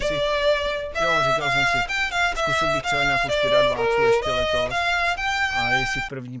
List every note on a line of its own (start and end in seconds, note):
0.00 0.92 D5
0.94 1.40 E5
1.40 1.87 F5
1.88 2.11 G5
2.11 2.34 F5
2.35 2.82 E5
2.83 3.28 F5
3.28 3.75 D5
3.76 4.22 A#4
4.22 4.69 D#5
4.70 5.16 F5
5.16 6.09 G5